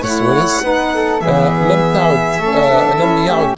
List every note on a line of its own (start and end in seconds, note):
0.00 0.59 A3
0.00 0.62 E4
0.00 0.61 C#5
0.00 1.20 F#5
0.62 1.20 B3
0.62 1.21 D#4
0.62 0.92 B4
0.94 1.23 A4
1.20 2.38 E3
1.20 2.39 B3
1.20 2.39 G#4
1.20 3.55 E5
2.38 2.67 A3
2.38 2.70 C#4
2.38 3.28 A4
2.67 2.97 B3
2.67 2.98 D4
2.97 3.26 C#4
2.97 3.27 E4
3.26 3.55 A3
3.26 3.55 C#4
3.26 3.55 G4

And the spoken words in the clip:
السويس. آه، لم تعد آه، لم يعد